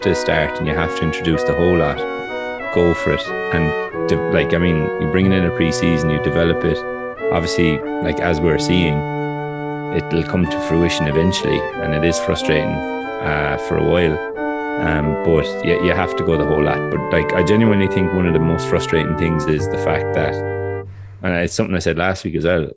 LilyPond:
<<
  \new Staff \with { instrumentName = "trumpet" } { \time 4/4 \tempo 4 = 92 b'4 cis''4 dis''4 fis''4 | e''4 dis''4 cis''2 | d''2. e''4 | fis''1 |
a''4 ais''8 a''8 g''2~ | g''2 fis''4 e''4~ | e''4 d''4 c''4 b'4 | a'2 g'2 | }
  \new Staff \with { instrumentName = "horn" } { \time 4/4 fis'1 | cis''4 a'4 gis'4 fis'4~ | fis'2. a'4~ | a'1 |
d''4. c''8 d''4 c''8 ais'8 | a'2. b'4 | a'8 g'8 fis'4 a'4 g'4~ | g'4 fis'4 d'2 | }
  \new Staff \with { instrumentName = "trombone" } { \time 4/4 dis'4 cis'4 b4 cis'8 dis'8 | e'4 fis'4 b4 ais4 | b2. cis'4 | d'1 |
fis'4 g'4. f'8 dis'4 | e'2 d'4. c'16 b16 | c'4 a4 d'2 | e'4 d'8 c'8 ais2 | }
  \new Staff \with { instrumentName = "tuba" } { \time 4/4 b4 ais4 b4 ais8 b8 | cis'4 fis4 e4 fis4 | b,2 b4 a4 | d'4 d2. |
d'4 g8 a8 b4 c'4 | cis'2 d'4 g4 | a4 d4 fis4 g4 | c4 d4 g,2 | }
>>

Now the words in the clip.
to start and you have to introduce the whole lot go for it and de- like i mean you bring it in a preseason you develop it obviously like as we're seeing it'll come to fruition eventually and it is frustrating uh, for a while um, but yeah, you have to go the whole lot. But like, I genuinely think one of the most frustrating things is the fact that, and it's something I said last week as well.